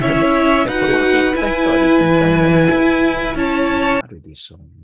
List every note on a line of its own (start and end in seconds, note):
0.00 0.66 C#4
0.00 0.67 E4
0.00 0.66 C#5
0.00 0.68 E5
0.66 1.34 D#4
0.66 1.33 F#4
0.66 3.36 B4
0.66 1.35 F#5
1.33 4.01 E4
1.33 2.00 E4
1.33 3.37 G#5
2.00 2.68 E3
2.71 3.35 E4
3.35 4.01 C#4
3.35 4.01 C#5
3.35 4.01 A5